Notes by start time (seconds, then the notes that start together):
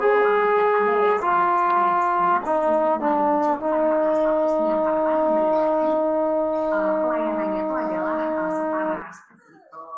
0.00 G#4
1.21 F4
2.45 D#4
2.99 D4
3.59 D#4